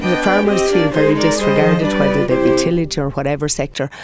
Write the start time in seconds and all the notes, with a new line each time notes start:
0.00 B3 D4 D#5 G5
0.23 D5
0.43 C4 G4 D#5
0.49 C4
0.69 A#3 D4 D5
0.92 G#3 D#4 G#4 C5
1.15 A#4 D5
1.36 G3 G#4 C5 D#5
1.60 F3
1.80 G3 D4 B4 D5
2.08 D#4
2.17 F4
2.26 C3 E4 G4 C5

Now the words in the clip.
The farmers feel very disregarded, whether they be tillage or whatever sector.